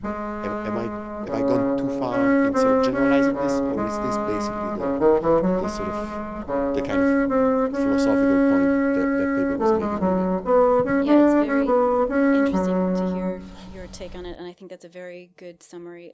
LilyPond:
\new Staff \with { instrumentName = "bassoon" } { \time 4/4 \tempo 4 = 144 gis2. cis4~ | cis4 cis'4 c'4 cis'4 | cis4 gis2~ gis8 cis8 | dis8 e8 fis8 gis2 cis8~ |
cis8 cis'4 c'4 cis'4.~ | cis'2. a8 gis8 | fis4 b4 cis'8 d'4 cis'8 | b4 cis'4 fis2 | }